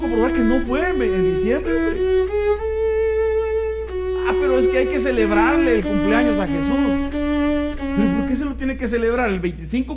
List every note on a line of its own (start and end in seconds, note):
0.00 0.65 E4
0.67 1.64 F#4
1.65 1.94 E4
1.94 2.27 F#4
2.28 2.58 G#4
2.58 3.87 A4
3.88 5.17 F#4
5.17 5.81 E4
5.82 6.46 D4
6.46 7.11 C#4
7.11 7.76 D4
7.78 8.42 C#4